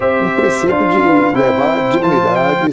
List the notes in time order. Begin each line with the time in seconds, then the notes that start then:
0.00 C4 G4 C5 E5
0.68 D4 F4 F5
1.05 B4
1.33 C4 E4 C5 G5
2.01 F3 F4 A5
2.35 G5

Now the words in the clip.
um princípio de levar dignidade,